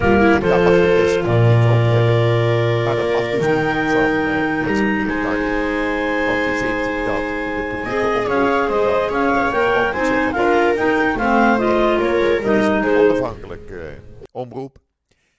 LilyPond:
<<
  \new Staff \with { instrumentName = "clarinet" } { \time 4/4 \tempo 4 = 145 ais'4 c''2 d''4~ | d''1~ | d''16 g''2. ais''8.~ | ais''16 gis''2.~ gis''8.~ |
gis''1 | f''4 dis''4 f''4 g''4 | gis''4 f''4 g''4 f''4 | dis''4 cis''4 dis''4 c''4 | }
  \new Staff \with { instrumentName = "viola" } { \time 4/4 f'8 e'8 a'2 ais'4~ | ais'1~ | ais'1~ | ais'16 c''2.~ c''8.~ |
c''2. dis''4 | cis''4 c''4 cis''2 | c''4 ais'2 c''4~ | c''4 ais'2 gis'4 | }
  \new Staff \with { instrumentName = "clarinet" } { \time 4/4 ais4 f'2.~ | f'1~ | f'16 dis'2.~ dis'8.~ | dis'1~ |
dis'2. gis'4~ | gis'2. ais'4 | dis'4 f'4 dis'4 c'4 | f'2 dis'2 | }
  \new Staff \with { instrumentName = "double bass" } { \time 4/4 g4 f2 ais,4~ | ais,2.~ ais,16 ais8.~ | ais16 dis2. g8.~ | g16 gis2.~ gis8.~ |
gis2. c'4 | cis'4 gis4 cis'4 ais4 | c'4 d'4 dis'4 a4~ | a4 ais8 gis8 g4 gis4 | }
>>